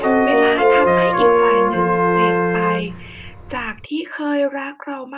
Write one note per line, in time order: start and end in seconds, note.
0.00 0.30 C4
0.00 0.56 F#4
0.00 0.28 A4
0.00 0.57 D#5
0.30 0.58 A#3
0.30 0.58 A#4
0.56 0.85 A3
0.56 2.83 F4
0.56 1.14 C5
0.56 0.85 F5
0.85 1.13 F3
0.85 1.13 D#5
1.13 1.72 A#3
1.13 1.71 A#4
1.13 1.69 C#5
1.72 2.85 F3
1.72 2.86 A4
1.72 2.85 C5